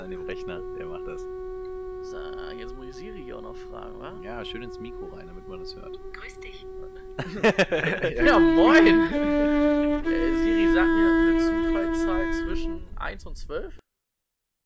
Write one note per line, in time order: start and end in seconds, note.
0.00 8.18 F#4
8.19 9.10 E4
9.11 10.02 D4
10.04 12.77 E4